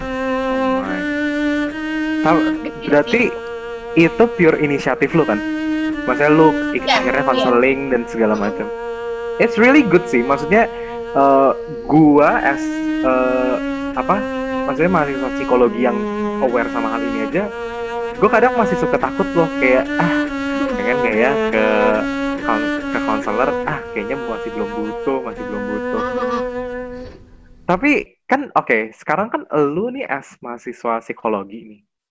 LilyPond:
\new Staff \with { instrumentName = "cello" } { \time 4/4 \tempo 4 = 71 c'4 d'4 dis'4 ais4~ | ais2 dis'4 d'4 | c'4 ais2.~ | ais2~ ais8 dis'4 cis'8~ |
cis'8 c'4 cis'4 gis4 cis'8~ | cis'8 ais4 b4 cis'4 d'8 | cis'8 b8 a8 b8 cis'8 d'8 cis'8 b8 | ais2 b2 | }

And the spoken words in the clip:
Oh my. Ta- Gede berarti itu pure inisiatif lu kan? Maksudnya lu Iya, akhirnya iya. konseling dan segala macam. It's really good sih. Maksudnya eh, gua as eh, apa? Maksudnya mahasiswa psikologi yang aware sama hal ini aja, gue kadang masih suka takut loh kayak ah pengen gak ya ke ke konselor ah kayaknya masih belum butuh masih belum butuh tapi kan oke sekarang kan lu nih as mahasiswa psikologi nih